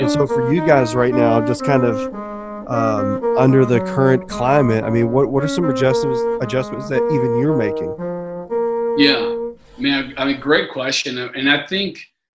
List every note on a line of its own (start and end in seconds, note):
0.00 0.27 D4
0.28 0.54 A#3
0.55 1.08 D#4
1.10 1.58 D4
1.58 2.11 C4
2.11 2.64 G#3
2.70 2.95 C#4
2.95 3.21 C4
3.21 3.47 A#3
3.47 3.71 G#3
3.71 4.24 F#3
4.29 4.78 G#3
4.78 5.31 C#3
5.37 5.60 C#4
5.60 5.87 C4
5.87 6.40 A#3
6.40 6.92 G#3
6.92 7.45 A#3
7.45 7.97 D#3
7.97 8.49 F3
8.49 9.55 A#3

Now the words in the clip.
And so for you guys right now, just kind of um, under the current climate, I mean, what what are some adjustments adjustments that even you're making? Yeah, man. I mean, great question, and I think